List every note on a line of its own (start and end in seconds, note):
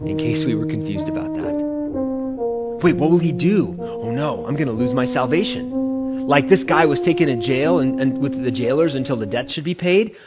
0.00 0.94 D#3
0.94 1.42 D#4
1.43 1.91 D4
1.93 2.37 C4
2.37 2.85 A#3
2.86 3.78 F3
3.78 4.73 A#3
4.77 5.70 B3
5.70 6.65 C4
6.67 7.62 F4
7.63 8.58 C4
8.58 9.53 C#4